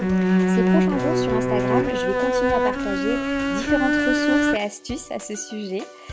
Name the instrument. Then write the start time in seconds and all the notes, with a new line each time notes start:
cello
0.00 F#3
0.94 B2
1.84 B3
2.74 C#4
3.65 D4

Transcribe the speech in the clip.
Ces prochains jours sur Instagram, je vais continuer à partager différentes ressources et astuces à ce sujet.